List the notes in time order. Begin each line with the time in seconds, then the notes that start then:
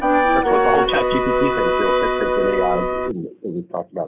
0.00 B3 D4 D5 G5
0.23 E4
0.41 A#3 F#4 C#5 F#5
0.86 B3 B4 D#5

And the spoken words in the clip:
That's what the whole ChatGPT thing feels different than AI in, that we've talked about